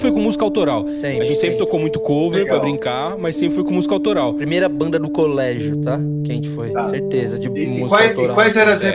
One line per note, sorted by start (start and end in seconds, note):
0.00 1.11 D4
1.12 3.33 A3
3.33 5.55 D4
5.55 6.66 D3
6.66 8.88 G3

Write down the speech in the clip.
foi com música autoral. Sempre, a gente sempre sempre. tocou muito cover Legal. pra brincar, mas sempre foi com música autoral. Primeira banda do colégio, tá? Que a gente foi, Tá. certeza, de E, e música quais, e autoral. quais eram as assim.